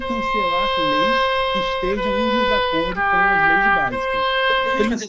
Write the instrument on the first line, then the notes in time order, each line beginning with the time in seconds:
oboe
0.00 C5
1.96 B4
2.95 G4
3.91 C5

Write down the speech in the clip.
cancelar leis que estejam em desacordo com as leis básicas. Deixa eu fazer